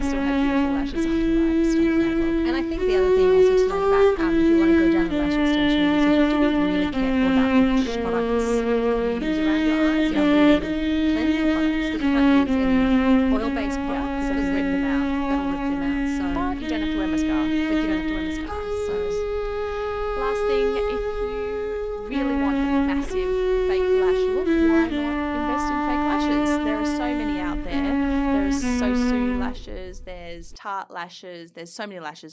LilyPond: \new Staff \with { instrumentName = "viola" } { \time 4/4 \tempo 4 = 65 cis'4 e'2 fis'4 | g'8 e'4 d'2 c'8~ | c'8 ais4. dis'4 d'8 dis'8~ | dis'4 cis'8 c'4 cis'4.~ |
cis'2 dis'2 | gis'1 | cis'4 fis'4. e'8 d'4~ | d'2 cis'4 b4 | }